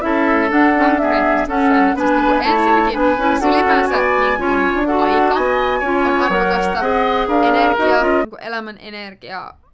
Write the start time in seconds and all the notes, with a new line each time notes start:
0.00 C#4 E4 A4 E5
0.48 D4 F#5
0.75 C#4
0.98 B3 G#4 E5
1.47 C#4 A4 F#5
1.94 B3 D4 B4 G#5
2.43 A3 E4 C#5 A5
2.91 B3 D4 B4 G#5
3.17 C#4 E4
3.39 D4 F#4 A4 F#5
3.64 C#4
3.86 B3 D5 G#5
4.37 C#4 F4 C#5
4.74 D4
4.86 F#4 A4 F#5
5.34 B3 D#5 G#5
5.79 C#4 F4 C#5
6.29 F#3 A#4 F#5
6.80 C4 G#4 D#5
7.27 D4 A#4 F5
7.77 D#4 F#4 D#5
8.00 C#4 F4